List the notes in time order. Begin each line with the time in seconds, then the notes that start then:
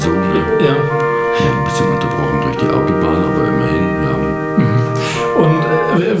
0.00 G3 G4 A#4 D5
0.46 A3
0.87 A#3 F4
2.55 D#3 G4 D#5
5.13 A#3 F4 D5
5.56 G#4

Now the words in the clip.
so. Ne? Ja. Ein bisschen unterbrochen durch die Autobahn, aber immerhin, wir haben Und äh,